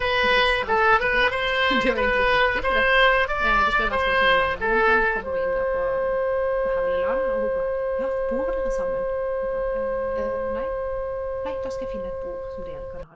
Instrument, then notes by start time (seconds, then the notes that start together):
oboe
0.00 B4
0.67 A4
1.00 B4
1.30 C5
1.96 B4
2.63 C5
3.28 D5
3.91 C5
4.60 A4
5.24 C5